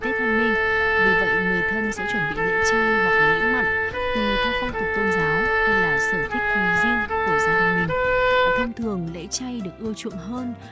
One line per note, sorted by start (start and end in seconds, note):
0.01 1.96 A4
1.96 2.35 G#4
2.35 3.93 A4
3.93 4.72 B4
4.73 6.29 A4
6.29 7.08 G#4
7.08 7.87 A4
7.88 8.67 B4